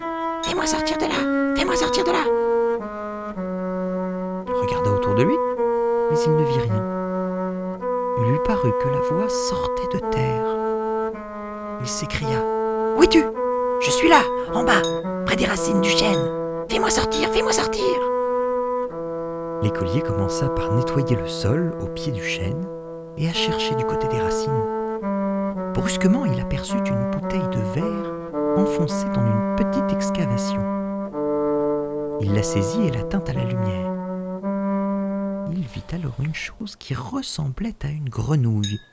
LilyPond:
\new Staff \with { instrumentName = "bassoon" } { \time 4/4 \tempo 4 = 54 e'8 dis'8 cis'8 b8 ais8 gis8 fis4 | b4 ais4 fis4 b4~ | b4 a4 gis4 a4 | b4 e8 fis8 e4 a4 |
b4 e2.~ | e4 a4. g8 fis4 | g8 fis8 e8 d8 g2 | d4 e4 fis4 g4 | }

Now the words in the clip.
Fais-moi sortir de là Fais-moi sortir de là Il regarda autour de lui mais il ne vit rien. Il lui parut que la voix sortait de terre. Il s'écria. Où es-tu? Je suis là, en bas, près des racines du chêne. Fais-moi sortir, fais-moi sortir. L'écolier commença par nettoyer le sol au pied du chêne et à chercher du côté des racines. Brusquement, il aperçut une bouteille de verre enfoncée dans une petite excavation. Il la saisit et la tint à la lumière il vit alors une chose qui ressemblait à une grenouille.